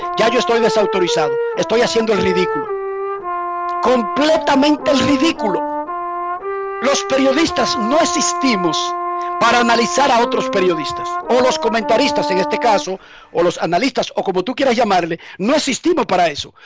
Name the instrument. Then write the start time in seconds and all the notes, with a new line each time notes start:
trombone
0.00 F4
0.53 A4
1.06 A#4
1.56 E4
2.14 A4
2.66 G4
3.20 F4
4.25 D4
4.81 C4
5.37 D4
5.86 F4
6.40 G4
7.47 F4
10.17 C4
10.70 F4
11.25 D#4
11.79 D4